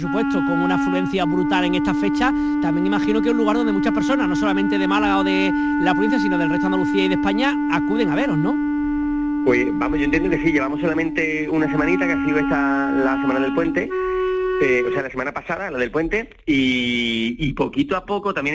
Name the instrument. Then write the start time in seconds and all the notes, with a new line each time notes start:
clarinet
0.00 C#4
1.16 D4
11.56 C#4
13.87 F#4